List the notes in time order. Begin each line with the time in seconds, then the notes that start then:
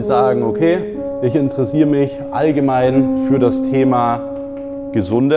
0.00 G#3
0.94 C#4
2.87 C4
3.80 C#4